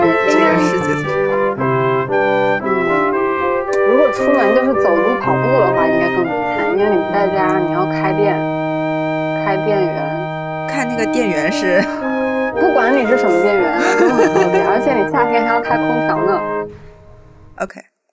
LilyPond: <<
  \new Staff \with { instrumentName = "trumpet" } { \time 4/4 \tempo 4 = 115 e''4 d''2 c''4 | g''4 e''4 c''4 d''4 | dis''4 d''4 c''4 dis''4 | f''4 g''2.~ |
g''1~ | g''2. gis''4 | g''4 f''2 g''4~ | g''4 f''4 g''4 c''4 | }
  \new Staff \with { instrumentName = "horn" } { \time 4/4 c''2 b'4 g'4 | b'4 g'4. c''8 b'4 | c''4 b'4 g'2 | ais'1~ |
ais'1~ | ais'2. c''4 | g'4 c''4 ais'2~ | ais'2. gis'4 | }
  \new Staff \with { instrumentName = "trombone" } { \time 4/4 a'2 g'8 f'8 e'4 | d'4 e'8 f'8 g'2~ | g'4. f'8 dis'2 | d'4 dis'2.~ |
dis'1~ | dis'1~ | dis'2 d'4 dis'4~ | dis'4 d'4 dis'2 | }
  \new Staff \with { instrumentName = "tuba" } { \time 4/4 a8 g8 f8 d8 g4 c4 | g4 c'8 d'8 e'8 f'8 g'4 | c'4 g4 c4 c'4 | ais8 gis8 g8 f8 dis2~ |
dis1~ | dis4 dis'4 d'4 c'4 | ais4 gis4 ais4 dis8 f8 | g8 dis8 ais4 dis4 gis4 | }
>>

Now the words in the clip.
这个世界的。嗯，如果出门就是走路跑步的话，应该更低碳，因为你在家你要开店，开电源，看那个电源是不管你是什么电源啊，都很耗电， 而且你夏天还要开空调呢。OK，